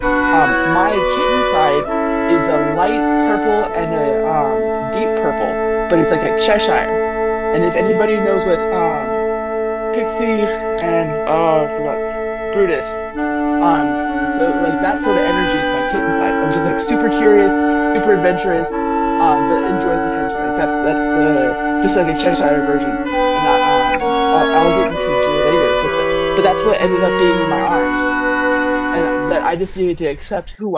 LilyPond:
<<
  \new Staff \with { instrumentName = "flute" } { \time 4/4 \tempo 4 = 65 b'8 cis''8 d''4 e''4 fis''4 | e''1~ | e''1~ | e''2~ e''16 fis''4.~ fis''16~ |
fis''16 g''2 fis''4.~ fis''16~ | fis''16 a''4 fis''2~ fis''8.~ | fis''4 g''4 fis''8 e''8 d''4 | cis''2 b'2 | }
  \new Staff \with { instrumentName = "oboe" } { \time 4/4 fis'4 b'4 a'2~ | a'1~ | a'1~ | a'1~ |
a'16 b'4 a'2~ a'8.~ | a'1~ | a'4 b'4 cis''4 b'4~ | b'4 ais'4 fis'2 | }
  \new Staff \with { instrumentName = "clarinet" } { \time 4/4 d'8 e'8 fis'4 e'4 d'4 | cis'1~ | cis'1~ | cis'2~ cis'16 d'4.~ d'16~ |
d'4~ d'16 e'4 d'4.~ d'16~ | d'16 e'4.~ e'16 d'2~ | d'2 cis'4 fis'4 | g'4 fis'8 e'8 d'2 | }
  \new Staff \with { instrumentName = "bassoon" } { \time 4/4 b2 cis'4 d'4 | a1~ | a1~ | a2~ a16 d'4 cis'8.~ |
cis'16 b4 cis'4 d'4.~ d'16~ | d'16 cis'4.~ cis'16 d'2 | cis'4 b4 ais4 b4 | e4 fis4 b2 | }
>>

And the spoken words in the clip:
um, my kitten side is a light purple and a um deep purple, but it's like a Cheshire. And if anybody knows what um Pixie and oh I forgot Brutus, um so like that sort of energy is my kitten side. I'm just like super curious, super adventurous, um, but enjoys attention. Like that's that's the just like a Cheshire version. And I, um, I'll, I'll get into gear later, but the, but that's what ended up being in my arms and that I just needed to accept who